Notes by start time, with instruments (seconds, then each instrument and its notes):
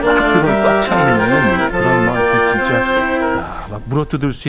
0.00 bassoon A#3, cello D4, oboe F4, clarinet D5
0.21 bassoon A3
0.43 bassoon G3, cello G4, oboe A#4, clarinet E5
0.86 bassoon F3, cello C4, oboe A4, clarinet F5
1.10 cello F4
1.17 oboe A#4, clarinet G5
1.27 bassoon C3, oboe C5
1.50 cello E4
1.59 oboe A#4
1.69 bassoon F3, cello F4, oboe A4, clarinet A5
2.12 bassoon A#3, oboe D5, clarinet G5
2.57 bassoon C4, oboe C5
2.99 cello E4
3.20 oboe A#4